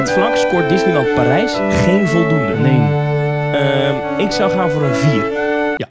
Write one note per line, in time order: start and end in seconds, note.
0.00 0.50 B3
0.00 0.54 D4
0.00 0.54 B4
0.07 1.05 G5
0.54 1.03 C4
0.54 1.05 E4
0.54 1.51 A4
1.03 1.53 D4
1.03 2.05 D4
1.03 1.54 F#5
1.51 2.04 G3
1.51 2.01 B4
1.51 2.53 E5
2.04 2.54 A3
2.04 2.55 C#4
2.04 4.30 A4
2.53 3.79 D3
2.53 4.80 D4
2.53 4.78 F#5
3.81 4.03 D4
4.03 4.28 C#4
4.29 4.79 B3
4.29 5.05 B4
4.80 5.29 C#4
4.80 5.29 E4
4.80 5.31 E5
5.05 5.77 A4
5.29 5.77 D4
5.29 5.77 F#5